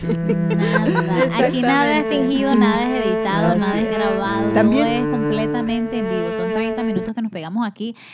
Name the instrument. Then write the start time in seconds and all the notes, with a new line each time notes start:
cello
0.02 E3
1.87 A3
2.38 G#3
2.82 A3
3.31 E3
3.55 G#3
3.79 A3
4.23 A2
4.72 D3
5.67 A3